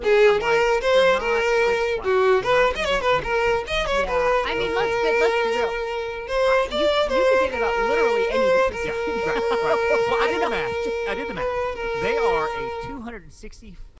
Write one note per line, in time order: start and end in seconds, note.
0.03 0.40 G#4
0.40 0.81 A#4
0.81 1.19 C5
1.19 2.00 A#4
2.04 2.43 F#4
2.43 2.73 B4
2.75 2.85 D#5
2.85 3.01 C#5
3.01 3.21 B4
3.23 3.64 A#4
3.67 3.86 D#5
3.86 4.06 C#5
4.07 4.46 B4
4.46 6.27 A#4
6.27 6.68 C5
6.70 7.08 D5
7.08 7.49 C5
7.51 8.30 A#4
8.30 8.71 C5
8.72 11.35 A#4
11.35 11.75 B4
11.75 12.96 A#4